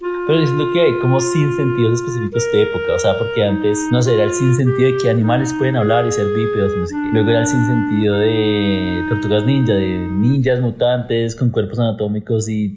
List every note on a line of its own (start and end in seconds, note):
0.00 2.31 F4
2.31 3.46 A#4
3.46 4.03 D#4
4.03 4.60 F4
4.62 5.19 G4
5.19 5.76 D#4
5.76 6.90 G#4
6.90 8.05 D4
8.08 10.38 D#4